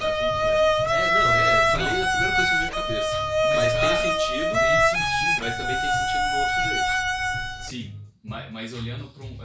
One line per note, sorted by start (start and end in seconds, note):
0.00 0.87 D#5
0.87 1.78 E5
1.79 2.70 F#5
2.72 4.53 D#5
4.53 4.94 E5
4.94 5.39 G#5
5.42 7.69 F#5